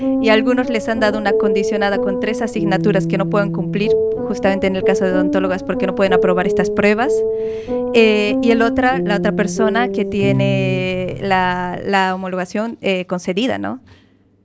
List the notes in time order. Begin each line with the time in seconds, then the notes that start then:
0.00 C4
0.62 C#4
0.96 B3
1.10 C#4
1.26 A3
1.92 B3
2.54 E3
3.84 A3
4.16 B3
4.44 C#4
4.80 A3
5.11 D4
5.43 C#4
5.72 B3
6.07 A3
6.39 G#3
7.02 A3
7.67 B3
8.27 C4
8.91 F3
9.55 G3
10.21 C3